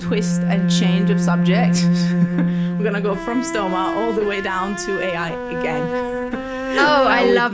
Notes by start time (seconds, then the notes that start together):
0.00 F3
3.13 E4
4.23 F4
5.27 B3
6.32 C4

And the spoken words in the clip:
twist and change of subject, we're gonna go from stoma all the way down to AI again. oh, I love